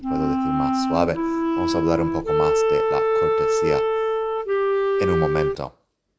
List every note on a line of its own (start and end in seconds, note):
0.00 1.11 C4
1.12 2.23 E4
2.23 4.45 A4
4.45 5.55 G4